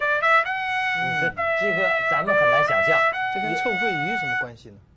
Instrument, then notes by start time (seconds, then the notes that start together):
trumpet
0.00 D5
0.21 E5
0.44 F#5
1.36 E5
2.26 D5
2.67 E5
3.12 F#5